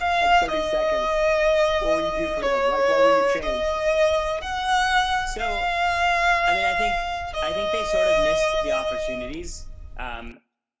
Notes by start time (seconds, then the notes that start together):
0.00 F5
0.48 D#5
2.42 C#5
3.42 D#5
4.41 F#5
5.38 F5
7.33 D#5